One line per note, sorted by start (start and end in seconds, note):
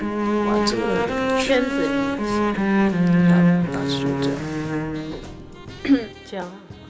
0.00 0.73 G#3
0.73 1.08 A#3
1.08 1.45 C4
1.48 2.17 C#4
2.17 2.54 G#3
2.57 2.91 G3
2.91 3.65 F3
3.66 4.38 C#3
4.38 5.11 D#3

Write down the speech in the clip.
玩这个的里面去，圈子里面去大大致就是这样。这样啊。